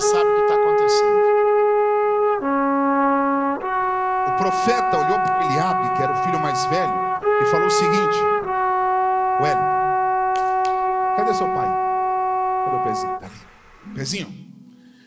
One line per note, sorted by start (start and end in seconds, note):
0.00 2.40 G#4
2.41 3.61 C#4
3.61 7.21 F#4
7.22 8.42 G#4
8.43 13.23 F#4